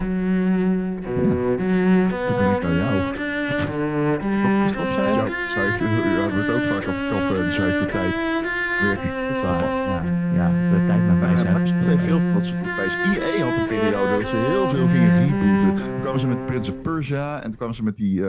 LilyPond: \new Staff \with { instrumentName = "cello" } { \time 4/4 \tempo 4 = 114 fis2 b,4 fis4 | b4 cis'4 d'4 d4 | g4 c'4 f'4 e'4 | d'4 cis'4 d'4 e'4 |
f'4 c'2 f4~ | f1 | f'4 e'4 a8 b8 c'4 | f4 g4 c2 | }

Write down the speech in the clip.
Ja. Toen Ja. ben ik aan jou. Ik heb ook een stofzuiger. jou zuig, we hebben het ook vaak over katten en zuigt de tijd. Weer. Dat is waar. Ja, ja, de tijd met mij Uh, zuigt. Microsoft heeft veel van dat soort IP's. EA had een periode dat ze heel veel gingen rebooten. Toen kwamen ze met Prince of Persia en toen kwamen ze met die...